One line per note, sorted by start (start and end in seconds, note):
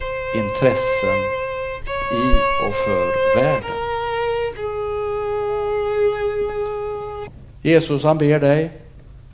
0.00 1.81 C5
1.86 2.70 C#5
2.70 3.61 C5
3.61 4.52 A#4
4.56 7.27 G#4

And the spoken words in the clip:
intressen i och för världen. Jesus han ber dig,